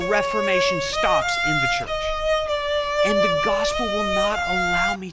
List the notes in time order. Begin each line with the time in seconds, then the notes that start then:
0.00 C#5
0.92 D#5
1.21 F5
1.87 D#5
2.47 D5
3.71 D#5
4.34 F5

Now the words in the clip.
reformation stops in the church. And the gospel will not allow me